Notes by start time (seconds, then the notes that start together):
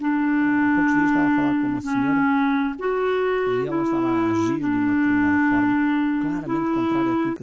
0.00 D4
1.82 C#4
2.79 F#4
3.68 E4
4.59 D4
6.46 E4